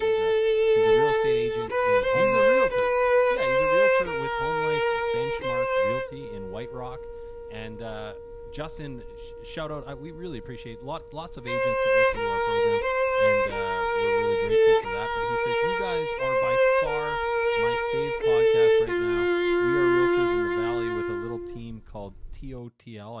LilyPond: \new Staff \with { instrumentName = "violin" } { \time 4/4 \tempo 4 = 89 a'2~ a'8 b'8 c''4 | b'4 c''4 ais'2 | c''4 ais'2.~ | ais'1~ |
ais'4 c''4 ais'4 c''4 | ais'4. a'8 ais'2 | c''4 ais'2 a'4 | f'1 | }